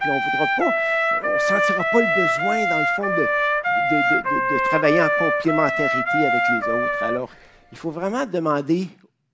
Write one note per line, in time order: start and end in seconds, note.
0.00 0.60 G5
0.60 1.21 E5
1.22 1.79 D5
1.79 2.38 E5
2.38 2.99 F5
3.02 3.62 D5
3.63 4.24 F5
4.24 4.82 C5
4.82 5.43 D5
5.47 6.06 E5
6.06 6.61 F5
6.61 7.22 D5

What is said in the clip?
puis on voudra pas, on sentira pas le besoin, dans le fond, de, de, de, de, travailler en complémentarité avec les autres. Alors, il faut vraiment demander